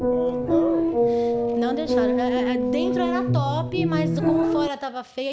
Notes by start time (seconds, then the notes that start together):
0.00 B3
0.48 E4
0.92 A#3
1.87 B3
3.27 B2
3.74 E3
4.22 E4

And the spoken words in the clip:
Oh, não. Não deixaram. É, é, dentro era top, mas como fora tava feio.